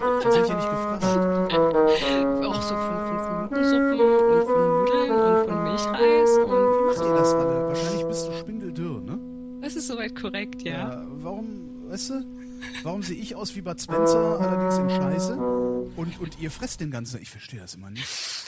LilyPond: \new Staff \with { instrumentName = "bassoon" } { \time 4/4 \tempo 4 = 121 b8 ais8 gis4 fis4 e8 dis8 | cis4 gis2 cis'4 | ais4 b4~ b16 a8. gis4 | ais4 b4 e2~ |
e4 b2.~ | b1~ | b1 | e4 fis2 b,4 | }